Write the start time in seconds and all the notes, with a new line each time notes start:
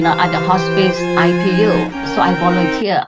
0.00 E3 G4 C5 F5
0.52 G5
0.95 F3 F4 G#5
1.43 D#4
1.89 A#3 C#4 A#4 G5
2.35 C4 D#4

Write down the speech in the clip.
know, at the hospice IPU. So I volunteer